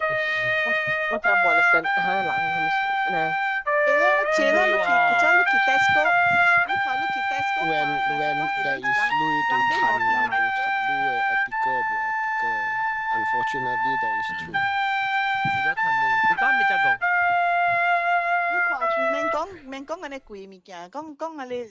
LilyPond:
\new Staff \with { instrumentName = "trumpet" } { \time 4/4 \tempo 4 = 99 dis''2 f''4 g''4~ | g''2 d''4 dis''4 | f''4 g''4 f''4 g''4~ | g''2~ g''8 gis''8 ais''4~ |
ais''8 a''8 g''2 a''4~ | a''1 | g''2 a''4 g''4 | f''2. e''4 | }